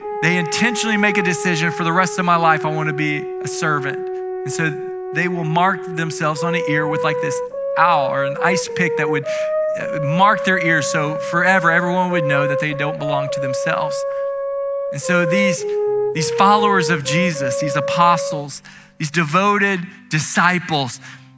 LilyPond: \new Staff \with { instrumentName = "horn" } { \time 4/4 \tempo 4 = 104 gis'1 | fis'1~ | fis'2. b'4~ | b'4 cis''4. b'8 ais'4 |
dis''4 cis''2.~ | cis''4 c''4 cis''8 dis''8 cis''4~ | cis''2 c''4 gis'4 | ais'4. c''8 cis''2 | }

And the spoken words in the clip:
they intentionally make a decision for the rest of my life, I want to be a servant. And so they will mark themselves on an ear with like this owl or an ice pick that would mark their ears so forever everyone would know that they don't belong to themselves. And so these, these followers of Jesus, these apostles, these devoted disciples,